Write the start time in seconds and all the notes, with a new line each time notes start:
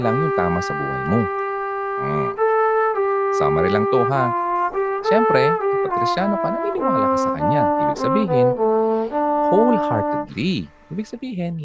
0.00 G4
2.37 A4
2.94 G4
4.13 F4
4.73 G4
5.03 A4
5.60 G4
5.90 F4
6.18 E4
6.79 C4
7.38 D4
7.97 C4
8.26 B3
8.55 A3
9.10 D4